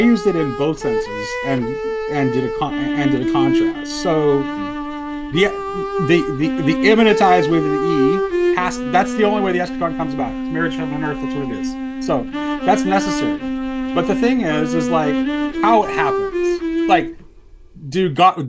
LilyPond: \new Staff \with { instrumentName = "viola" } { \time 4/4 \tempo 4 = 112 gis'4. a'8 b'4 a'4~ | a'4 d'4 e'4 d'4~ | d'2 g'2 | c'4 a'4 g'4. f'8 |
b2 c'2~ | c'2. d'8 c'8 | d'4 c'2 b4 | c'8 d'8 e'8 g'4 f'8 e'4 | }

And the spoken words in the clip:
used it in both senses and and did a con and did a contrast. So mm. the the the the immanentize with an E has that's the only way the eschaton comes about. It's marriage heaven and earth. That's what it is. So that's necessary. But the thing is, is like how it happens. Like, do God